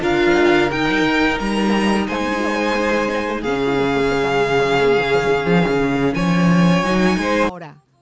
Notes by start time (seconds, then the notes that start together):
0.00 D4 F4 A#4 F5
0.70 D#4 G5
1.39 G3 A#5
2.07 G#3 C5 G#5
3.41 C#3 C#4 G#4 F5
5.45 F3
5.68 C#3
6.14 F3 C#5 G#5
6.82 F#3 D#4
7.17 G#3 C5